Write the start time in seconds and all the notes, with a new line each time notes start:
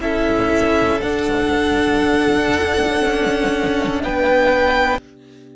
0.00 C#4 E4 A4 E5
1.01 D4 F#5
3.04 C#4
4.03 B3 B4 G5